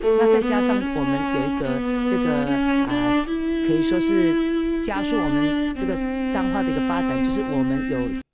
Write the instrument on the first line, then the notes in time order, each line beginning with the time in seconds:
viola
0.03 A3
0.41 B3
0.80 C#4
1.65 B3
2.47 C#4
2.89 D4
3.26 E4
4.94 D4
5.75 C4